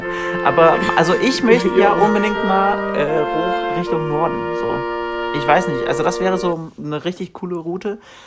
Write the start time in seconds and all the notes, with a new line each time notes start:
0.00 F3 F4 A4 C5
1.54 A#3 A#4 D5
2.30 A3 G4 D#5
2.69 G3
3.06 A3 F4 C5 F5
3.85 A#3 A#4 D5